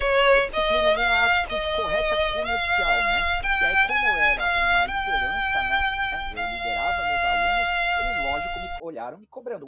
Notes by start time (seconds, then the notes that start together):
0.00 C#5
0.53 D#5
0.96 F5
1.49 D#5
2.44 F5
3.43 G5
3.88 G#5
4.39 F5
4.87 G5
6.36 F5